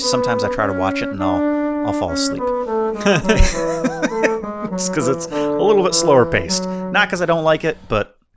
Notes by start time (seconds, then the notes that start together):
0.00 B3
0.57 C#4
1.17 D4
2.05 C#4
2.37 B3
2.65 A3
2.93 G#3
3.22 F#3
3.50 E3
4.08 A3
4.41 G#3
4.70 F#3
4.97 E3
5.29 D3
5.87 E3
6.47 F#3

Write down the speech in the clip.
Sometimes I try to watch it and I'll I'll fall asleep just because it's a little bit slower paced. Not because I don't like it, but